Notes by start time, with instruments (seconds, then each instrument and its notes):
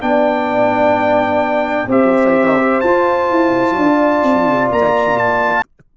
0.00 tuba B3, trombone D4, horn D5, trumpet G5
1.87 tuba C4, trombone G4, horn C5, trumpet E5
2.80 tuba F4, trombone F4, trumpet A5
3.29 tuba E4
3.76 tuba D4, horn D5
4.22 tuba C4
4.71 tuba A#3, trumpet A#5
5.17 trumpet A5